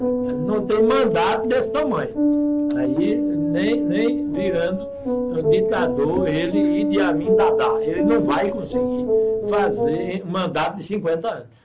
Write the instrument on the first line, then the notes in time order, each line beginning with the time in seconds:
tuba
0.00 B3
0.71 A3
2.15 D4
4.33 C#4
5.05 B3
5.43 A3
5.76 B3
6.15 C#4
6.51 D4
7.24 A3
7.97 D4
8.32 C#4
8.72 B3
9.06 A3
9.41 G#3
9.77 A#3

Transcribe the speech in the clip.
Não tem mandato desse tamanho. Aí nem, nem virando ditador ele e de Amin Dadá. Ele não vai conseguir fazer um mandato de 50 anos.